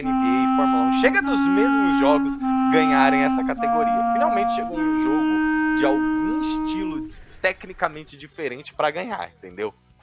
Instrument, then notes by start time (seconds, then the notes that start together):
clarinet
0.00 C4
1.19 C#4
2.38 C4
3.55 A#3
4.72 D#4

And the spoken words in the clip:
NBA, Fórmula 1, chega dos mesmos jogos ganharem essa categoria. Finalmente chegou um jogo de algum estilo tecnicamente diferente pra ganhar, entendeu?